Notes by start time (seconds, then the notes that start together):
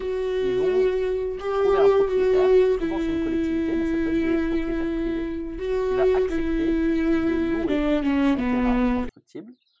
0.00 F#4
1.39 G4
2.07 F#4
2.80 E4
5.58 F#4
6.29 E4
7.68 D4
8.03 C#4
8.37 B3